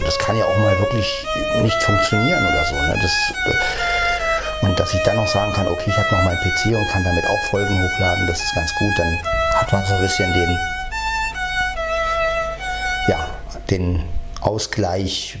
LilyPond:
\new Staff \with { instrumentName = "violin" } { \time 4/4 \tempo 4 = 143 cis''2. dis''4 | e''4 f''4. fis''8 gis''4 | fis''4 f''4 e''8 dis''4.~ | dis''2 e''4 fis''4 |
gis''2 fis''2 | gis''2 e''4 fis''4~ | fis''2 a''4 fis''4 | e''2 fis''2 | }